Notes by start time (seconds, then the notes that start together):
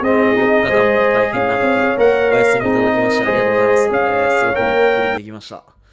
0.00 C4 G#4 D#5
0.35 D#4
0.66 G#3 G#4 C5
1.32 C#4 C#5 F5
1.61 C4
1.97 A#3 A#4 F#5
2.31 F5
2.59 C4 D#4 G#4 D#5
2.94 A#4
3.24 G#3 G#4 C5
3.89 C#4 C#5 F5
4.54 A#3 A#4 G5